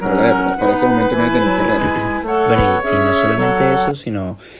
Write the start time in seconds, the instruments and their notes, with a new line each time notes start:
0.00 bassoon F#3, clarinet C#4, oboe A#4, flute F#5
0.57 bassoon B3, clarinet D#4, oboe B4
1.11 bassoon E3, clarinet E4, flute G#5
1.44 bassoon F#3
1.72 bassoon G#3
2.22 bassoon A3, clarinet A4, oboe C#5, flute F#5
2.53 bassoon B3
2.82 bassoon C#4, clarinet G#4, flute E5
3.35 bassoon F#3, clarinet A4, flute F#5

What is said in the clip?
para la época. Para ese momento nadie tenía un Ferrari. Bueno, y, y no solamente eso, sino